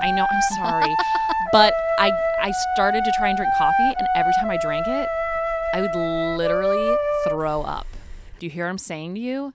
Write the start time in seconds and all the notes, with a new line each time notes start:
0.00 G5
0.50 A5
1.46 E5
2.46 F#5
3.42 G5
3.94 F#5
4.42 E5
6.41 D5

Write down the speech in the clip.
I know. I'm sorry, but I I started to try and drink coffee, and every time I drank it, I would literally throw up. Do you hear what I'm saying to you?